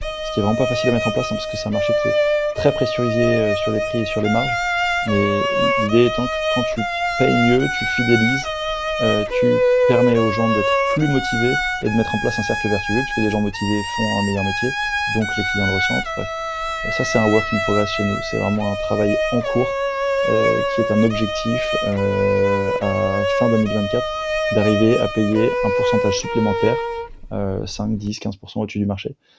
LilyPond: \new Staff \with { instrumentName = "violin" } { \time 4/4 \tempo 4 = 71 dis''2 d''4 dis''4~ | dis''4 f''4 cis''4 dis''4 | f''4 fis''4 dis''4 b'4 | cis''4 fis''4 gis''2 |
ais''4 gis''4 fis''4 e''4~ | e''2 dis''4 cis''4~ | cis''4 dis''4 b'4 cis''4 | dis''2 b'4 ais'4 | }